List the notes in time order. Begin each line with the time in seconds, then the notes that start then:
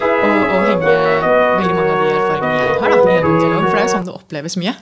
0.00 E4 G#4 B4 E5
0.22 D#4
0.41 C#4 C#5
0.61 B3
0.80 A#3 F#4 F#5
1.04 E5
1.21 B3 B4 D#5
1.60 F#3 A#4 C#5
2.38 B3 B4 D#5
2.64 A#3
2.78 G#3 B3 E5
3.01 F#3 D#5
3.21 E3 G#4 C#5
3.61 F#3 F#4 A#4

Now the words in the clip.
og, og henge veldig mange av de erfaringene jeg har da, gjennom dialog. For det er jo sånn det oppleves mye.